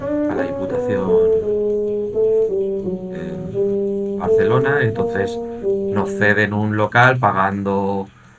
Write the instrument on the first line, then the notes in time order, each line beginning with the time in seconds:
tuba
0.00 D4
0.36 C#4
0.70 B3
1.06 A3
1.41 G#3
2.13 A3
2.48 G3
2.84 F#3
3.53 G3
4.24 A3
4.94 A#3
5.61 G3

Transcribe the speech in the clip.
a la Diputación en Barcelona. Entonces nos ceden un local pagando